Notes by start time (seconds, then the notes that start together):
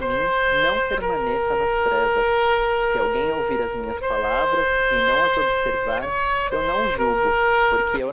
0.00 C5
1.01 A#4
4.01 C5
6.01 C#5
6.50 C5
6.98 A#4